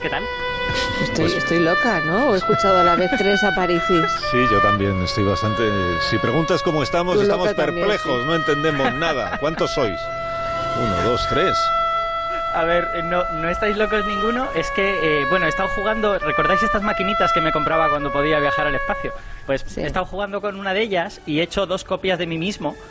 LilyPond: \new Staff \with { instrumentName = "oboe" } { \time 4/4 \tempo 4 = 100 b'2 d''2 | e''4 fis''4 e''4 d''4 | cis''1 | dis''1 |
e''1~ | e''2. dis''4 | cis''2. d''4 | e''4. d''8 cis''2 | }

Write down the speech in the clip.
¿Qué tal? Estoy, Pues- estoy loca, ¿no? He escuchado a la vez tres aparicis. Sí, yo también estoy bastante... Si preguntas cómo estamos, Tú estamos también, perplejos, sí. no entendemos nada. ¿Cuántos sois? Uno, dos, tres. A ver, eh, no, no estáis locos ninguno. Es que, eh, bueno, he estado jugando. ¿Recordáis estas maquinitas que me compraba cuando podía viajar al espacio? Pues Sí. he estado jugando con una de ellas y he hecho dos copias de mí mismo